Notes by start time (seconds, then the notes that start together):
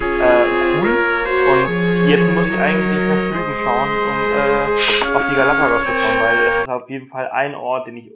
0.00 C#4 F4 G#4 C#5
0.41 C4
0.83 A#3 A#4
1.25 F#4 C5
1.63 F3 G#4 C#5
2.48 F#3 A#4 D#5
3.32 G#3 G#4 C5
4.99 C#4 C#5 F5
5.83 C4 A#4 G5
6.24 A#3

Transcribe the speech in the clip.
äh, cool. Und jetzt muss ich eigentlich nach Flügen schauen, um äh, auf die Galapagos zu kommen, weil das ist auf jeden Fall ein Ort, den ich